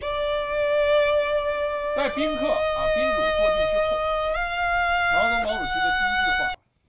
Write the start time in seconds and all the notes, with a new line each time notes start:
0.01 D5
2.17 D#5
4.34 F5
5.48 F#5